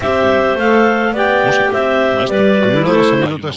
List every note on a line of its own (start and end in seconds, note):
0.00 0.55 C4
0.00 0.59 G4
0.00 1.13 C5
0.00 0.57 E5
0.55 1.12 A3
0.55 1.15 A4
0.55 1.15 F5
1.12 1.69 B3
1.12 2.57 G4
1.12 1.70 D5
1.12 1.72 G5
1.72 2.29 C4
1.72 2.29 C5
1.72 2.28 E5
2.28 2.86 G3
2.28 2.86 B4
2.28 2.85 D5
2.57 2.72 F#4
2.72 3.26 E4
2.86 3.26 A3
2.86 3.16 A4
2.86 3.26 C5
3.18 3.26 F#4